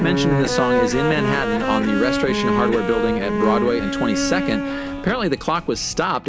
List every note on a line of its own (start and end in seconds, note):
0.00 0.45 C#3
0.46 0.91 B3
0.91 1.14 A#3
1.15 1.37 G#3
1.37 1.60 A#3
1.60 1.83 C4
1.85 2.27 C#4
2.27 2.72 G#3
2.75 3.20 A#3
3.22 3.68 G#3
3.68 5.04 C#4